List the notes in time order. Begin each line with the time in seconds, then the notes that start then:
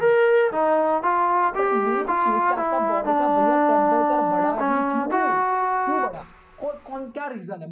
0.00 A#4
0.51 D#4
1.02 F4
1.54 G4
2.07 F4
2.56 E4
3.04 D4
4.59 C#4
5.11 F#4